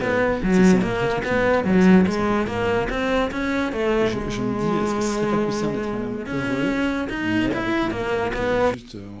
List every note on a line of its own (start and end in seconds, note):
0.00 0.41 B3
0.43 0.81 F#3
0.81 1.22 A#3
1.24 1.64 B3
1.64 2.05 F#3
2.06 2.47 G#3
2.47 2.88 A#3
2.89 3.30 C4
3.31 3.72 C#4
3.72 4.11 A3
4.11 6.26 G#3
6.26 7.08 C#4
7.09 7.50 D#4
7.53 7.91 E4
7.91 8.32 A#3
8.33 8.74 B3